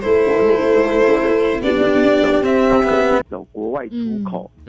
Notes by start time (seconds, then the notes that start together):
0.00 A3 E4 A4 C5
1.61 B3 D4 G4 D5
2.41 C4 E5
2.83 B3